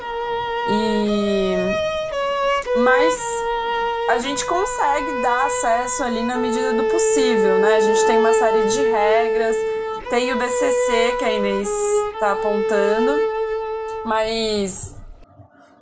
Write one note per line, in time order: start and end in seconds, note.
0.00 1.05 A#4
1.08 2.11 D#5
2.11 2.64 C#5
2.66 3.17 B4
3.17 4.22 A#4
4.23 6.33 B4
6.33 10.01 A4
10.04 11.62 B4
11.62 12.13 G#4
12.13 14.23 A4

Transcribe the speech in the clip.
E mas a gente consegue dar acesso ali na medida do possível, né? A gente tem uma série de regras, tem o BCC que a Inês está apontando, mas